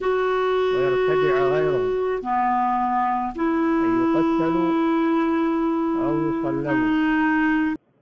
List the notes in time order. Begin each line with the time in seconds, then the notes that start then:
0.01 F#4
2.22 B3
3.35 E4
6.65 D#4